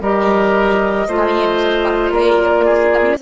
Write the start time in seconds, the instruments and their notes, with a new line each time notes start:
0.00 bassoon G3, clarinet G4, oboe A#4, flute D#5
1.07 bassoon A3, clarinet F4, oboe C5
2.10 bassoon A#3, oboe A#4, flute D5
2.64 oboe G#4